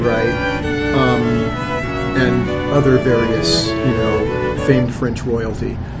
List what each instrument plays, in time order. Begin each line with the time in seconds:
0.00 cello B3, viola D4, violin B4 G5
0.32 cello C#4
0.61 cello D4, violin A4 F#5
1.21 cello C#4, violin E5
1.52 cello B3, violin B4
1.81 cello A#3, viola C#4, violin F#4
2.15 cello F#3
2.45 cello B3, viola D4, violin D5
2.77 cello A3
3.05 cello G#3, viola E4, violin B4
3.33 cello E3, violin G#4
3.64 cello A3, violin A4 C#5
3.95 cello B3
4.25 cello D4, viola F#4, violin B4
4.54 cello B3, viola D4, violin C#5
4.71 violin D5